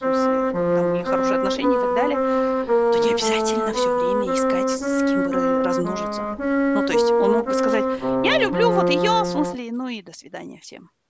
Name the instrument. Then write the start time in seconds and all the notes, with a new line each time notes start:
bassoon
0.01 C4
0.53 F3
1.04 C4
1.61 B3
2.12 C4
2.67 A#3
3.19 A3
3.73 B3
4.25 C4
4.79 C#4
5.30 C4
5.83 G#3
6.37 C#4
6.91 A#3
7.45 C4
7.99 C3
8.50 F3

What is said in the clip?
смысле, там у них хорошие отношения и так далее, то не обязательно все время искать, с кем бы размножиться. Ну, то есть он мог бы сказать, я люблю вот ее, в смысле, ну и до свидания всем,